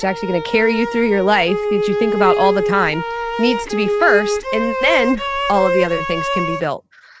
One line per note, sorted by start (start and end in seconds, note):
0.00 1.46 A#4
1.46 2.92 G#4
2.92 3.66 A#4
3.68 4.42 G#4
4.43 5.17 C5
5.17 5.54 C#5
5.54 5.88 C5
5.88 6.62 C#5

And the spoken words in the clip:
is actually going to carry you through your life that you think about all the time, needs to be first. And then all of the other things can be built.